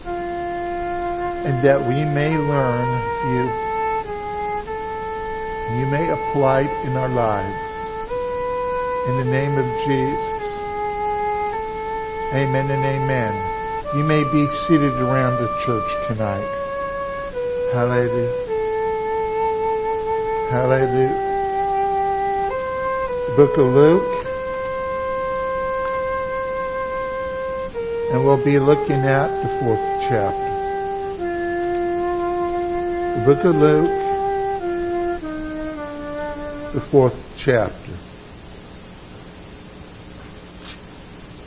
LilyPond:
\new Staff \with { instrumentName = "flute" } { \time 4/4 \tempo 4 = 52 f'2 ais'4 a'8 gis'8 | a'2. b'4 | a'4 gis'4 a'2 | d''2 cis''4 b'4 |
a'2 g'4. c''8 | b'4 c''2. | ais'8 gis'8 g'2 f'4~ | f'4 g'4 f'8 dis'8 d'4 | }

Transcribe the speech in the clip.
and that we may learn you and you may apply it in our lives. In the name of Jesus. Amen and amen. You may be seated around the church tonight. Hallelujah. Hallelujah. Book of Luke. And we'll be looking at the fourth chapter. The book of Luke, the fourth chapter.